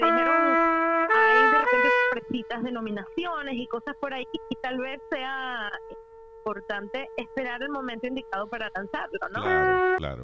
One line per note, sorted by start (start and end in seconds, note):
0.01 1.08 E4
1.08 1.62 A4
1.65 2.14 B4
2.14 9.43 A4
9.44 9.98 F#4